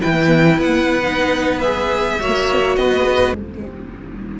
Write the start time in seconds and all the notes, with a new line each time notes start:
0.00 E3 E4 B4 G5
0.58 B3 F#5
1.02 D#4
1.59 G#4 E5
2.20 A#3 F#4 C#5
2.76 B3 B4 D#5